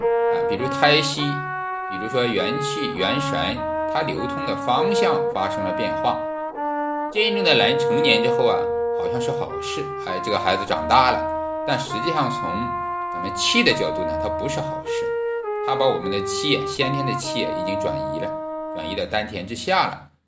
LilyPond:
\new Staff \with { instrumentName = "trombone" } { \time 4/4 \tempo 4 = 101 ais4 cis'4 fis'2 | gis'4 cis'4 dis'4 cis'4 | ais4 dis'2 d'4 | ais1 |
g'4 f'4 dis'2 | f'2. dis'4~ | dis'4 ais'4 gis'4 g'4~ | g'16 f'8. dis'2. | }